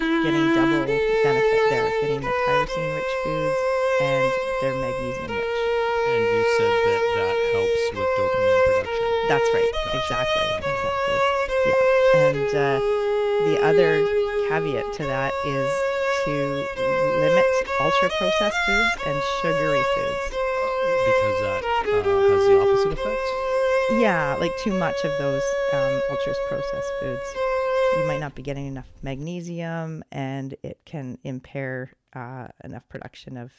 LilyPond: \new Staff \with { instrumentName = "violin" } { \time 4/4 \tempo 4 = 68 e'4 a'4. b'8 c''4~ | c''2 ais'2~ | ais'4 c''4 ais'4 dis''4 | cis''4 c''4 gis'2~ |
gis'4 cis''2 c''4 | cis''8 dis''8 f''8 cis''4. c''4~ | c''8 ais'16 gis'16 g'4 c''2 | cis''2. c''4 | }